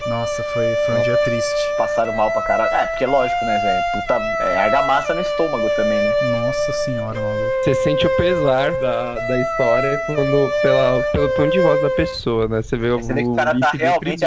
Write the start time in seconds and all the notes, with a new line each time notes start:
0.00 D5
2.05 E5
3.05 F5
4.06 E5
5.04 D5
7.14 C5
9.15 E5
10.15 D5
11.16 C5